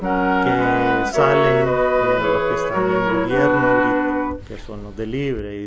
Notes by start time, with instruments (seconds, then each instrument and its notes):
0.00 bassoon F#3, clarinet C#4, oboe A#4, flute F#5
0.56 bassoon G#3, oboe B4
1.11 bassoon A#3, clarinet F#4, oboe C#5, flute E5
1.64 bassoon B3, oboe B4, flute D#5
2.17 bassoon E3, clarinet G#4, flute C#5
2.72 bassoon F#3, clarinet F#4, oboe A#4
3.04 clarinet E4
3.27 bassoon B3, clarinet D4, oboe F#4, flute B4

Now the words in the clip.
que salen eh, los que están en gobierno ahorita, que son los de Libre, y